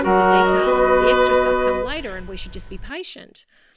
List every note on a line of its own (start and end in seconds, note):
0.00 0.63 F#3
0.00 1.85 F#4
0.00 0.65 A#4
0.00 0.44 F#5
0.44 1.88 D#5
0.63 1.86 B3
0.63 1.90 B4